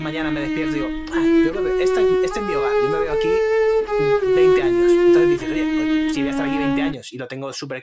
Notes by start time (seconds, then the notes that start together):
0.00 D#4
1.12 E4
1.54 F#4
2.30 G#4
3.08 A4
3.87 G#4
4.22 F#4
4.60 F4
5.40 D#4
6.14 C#4